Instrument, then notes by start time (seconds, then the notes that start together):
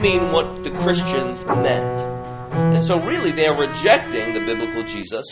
double bass
0.00 F#3
0.77 F3
0.99 F#3
1.52 B2
2.52 E3
3.01 E4
3.55 D#4
4.02 E4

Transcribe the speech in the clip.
mean what the Christians meant. And so, really, they are rejecting the biblical Jesus,